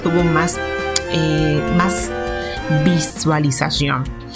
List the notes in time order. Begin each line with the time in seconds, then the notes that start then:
0.00 D4 F4 B4 F5
0.52 E4 G4 C5 G5
1.01 F4 A5
1.29 G5
1.53 A3 F5
2.04 B3 D5 G5
2.57 C4 D#4 C5